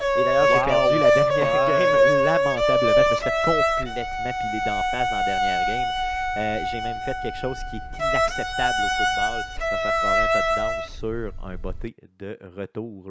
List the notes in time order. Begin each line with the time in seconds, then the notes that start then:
0.00 C#5
0.69 D5
1.29 C#5
2.57 D5
3.21 E5
3.85 F#5
7.98 E5
8.30 F#5
9.60 E5